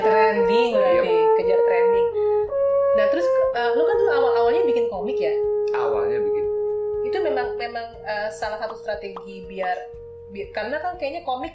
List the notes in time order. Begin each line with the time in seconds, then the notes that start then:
0.01 A4
0.34 A#4
0.71 C5
1.06 A4
1.41 A#4
2.12 G#4
2.48 C#5
3.18 C5
3.54 A#4
4.96 G#4
7.76 A#4